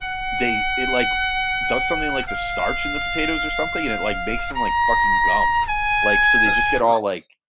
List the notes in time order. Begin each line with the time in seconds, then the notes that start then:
0.01 F#5
2.27 F5
4.54 A#5
5.68 G#5